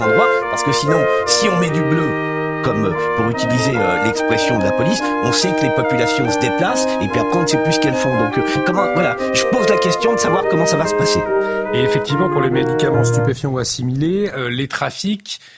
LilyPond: <<
  \new Staff \with { instrumentName = "trumpet" } { \time 4/4 \tempo 4 = 144 f''4 d''4 dis''4 d''4 | dis''2. d''4 | dis''4 f''4 g''4 gis''4~ | gis''4 g''4 f''4 g''4 |
gis''2 g''4 gis''4 | g''4 f''4 dis''2 | d''4 dis''4 c''4 ais'4 | b'4 ais'8 gis'8 fis'4 f'4 | }
  \new Staff \with { instrumentName = "horn" } { \time 4/4 c''4 ais'4 c''4 ais'4~ | ais'1~ | ais'8 a'8 ais'2 c''4 | ais'1 |
c''4 ais'2 c''4 | ais'8 c''8 d''4 c''2 | ais'2 gis'4 g'8 ais'8 | gis'4 f'4. dis'4 d'8 | }
  \new Staff \with { instrumentName = "trombone" } { \time 4/4 f'1 | g'2. f'4 | dis'4 d'4 dis'2 | f'4 dis'2 d'4 |
dis'4 f'4 dis'4. f'8 | g'2. f'4~ | f'4 dis'2.~ | dis'4 f'4 ais2 | }
  \new Staff \with { instrumentName = "tuba" } { \time 4/4 a4 ais4 a4 ais4 | dis2. ais4 | c'4 ais4 dis'8 d'8 c'4 | d'4 dis'2 d'4 |
c'4 d'4 dis'4 c'8 d'8 | dis'4 b4 c'8 ais8 a4 | ais8 gis8 g4 gis4 g4 | gis4 d4 dis4 ais,4 | }
>>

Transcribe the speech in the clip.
endroits, parce que sinon, si on met du bleu, comme euh, pour utiliser euh, l'expression de la police, on sait que les populations se déplacent et puis après on ne sait plus ce qu'elles font. Donc euh, comment voilà, je pose la question de savoir comment ça va se passer. Et effectivement, pour les médicaments stupéfiants ou assimilés, les trafics,